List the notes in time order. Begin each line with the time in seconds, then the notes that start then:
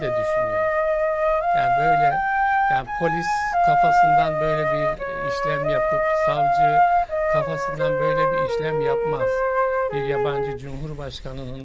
0.00 D#5
1.41 F5
2.10 G5
2.86 G#5
3.53 F5
4.24 D#5
4.98 C#5
5.63 D#5
6.34 F5
7.08 D#5
7.41 C#5
7.78 C5
8.47 A#4
9.18 C5
9.89 G#4